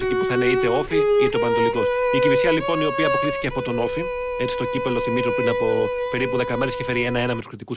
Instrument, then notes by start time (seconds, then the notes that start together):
violin
0.00 F#4
0.90 G#4
1.32 A#4
1.74 B4
2.59 C#5
3.49 B4